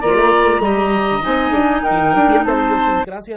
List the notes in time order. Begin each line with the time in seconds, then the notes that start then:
0.00 A#3 F4 D5 A#5
0.59 G3 G4 D#5
1.20 C4 D#4 G#5
1.50 D4
1.82 D#4 A#4 G5
2.14 D4
2.44 C4 C5 A5